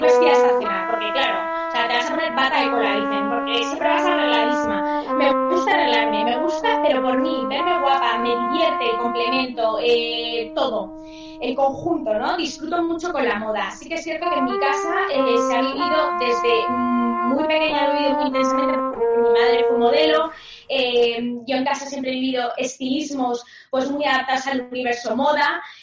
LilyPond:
\new Staff \with { instrumentName = "trombone" } { \time 4/4 \tempo 4 = 95 b4 e'2. | cis'2 d'2 | c'4 d'4 dis'8 d'8 c'4 | f'2. dis'4~ |
dis'1~ | dis'2~ dis'8 f'8 g'4 | c'4 f'2~ f'8 dis'8 | d'4 c'4 ais2 | }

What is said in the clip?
vestida a esta cena? Porque claro, o sea, te vas a poner bata de cola, dicen, porque siempre vas arregladísima. Me gusta arreglarme, me gusta, pero por mí, verme guapa, me divierte, complemento, eh, todo el conjunto, ¿no? Disfruto mucho con la moda. Así que es cierto que en mi casa eh, se ha vivido desde mm, muy pequeña, lo he vivido muy intensamente porque mi madre fue modelo. Eh, yo en casa siempre he vivido estilismos pues muy adaptados al universo moda